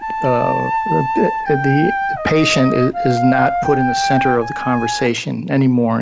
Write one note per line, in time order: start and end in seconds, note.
0.00 1.45 A5
1.45 2.16 G5
2.16 2.89 D#5
2.93 3.63 F5
3.63 4.36 G5
4.40 5.07 G#5